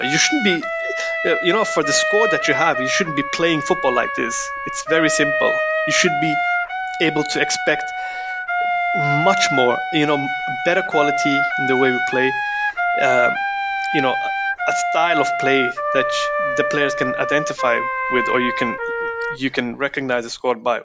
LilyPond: \new Staff \with { instrumentName = "trumpet" } { \time 4/4 \tempo 4 = 99 fis''4 e''2 dis''4 | e''8 dis''8 cis''2. | dis''2 f''4 fis''4~ | fis''2 f''2 |
fis''2 f''4 fis''4 | gis''4 f''4 g''2 | f''2 d''2~ | d''4 c''2 ais'4 | }